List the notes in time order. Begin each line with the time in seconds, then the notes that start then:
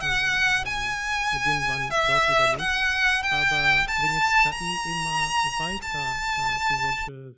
0.00 F#5
0.65 G#5
1.90 E5
2.58 F#5
3.22 G5
3.87 A5
4.51 A#5
5.82 A5